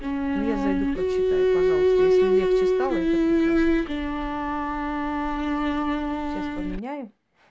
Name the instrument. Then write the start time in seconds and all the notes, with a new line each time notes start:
viola
0.00 C#4
0.96 F#4
2.89 E4
3.87 D4